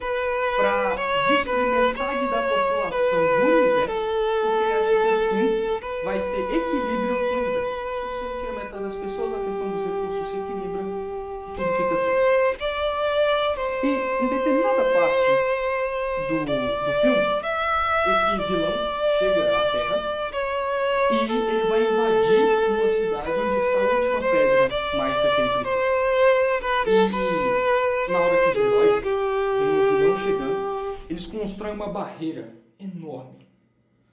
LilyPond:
\new Staff \with { instrumentName = "violin" } { \time 4/4 \tempo 4 = 62 b'4 cis''8 b'8 cis''4 b'4 | a'2 b'2~ | b'4 g'2. | c''4 d''4 c''2~ |
c''4 d''4 e''4 d''4~ | d''4 cis''4 a'2 | b'4 c''8 d''4 c''4 b'16 a'16 | b'4 c''8 gis'8 g'2 | }